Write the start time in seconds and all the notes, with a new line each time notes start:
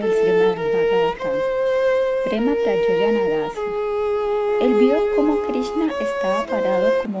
0.00 A4
0.56 A#4
1.19 C5
2.36 A#4
3.54 G#4
5.88 C#5
6.48 C5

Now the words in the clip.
del Srimad Bhagavatam. Prema Prayoyanadasa. Él vio cómo Krishna estaba parado como